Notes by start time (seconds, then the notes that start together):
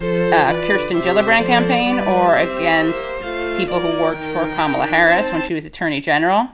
0.00 F3 F4 A4 C5
0.45 E3 B4 D5
0.71 D3
0.90 C3 G4 C5 E5
1.34 F3 A4 D5
1.83 G3 G4 B4
2.26 C4 C5 E5
2.75 A#3
3.21 A3 F4 F5
3.67 A#3 A#4 D5
4.11 D#3 D#4 G5
4.59 D#4
4.82 D4
5.04 C4 C5 A5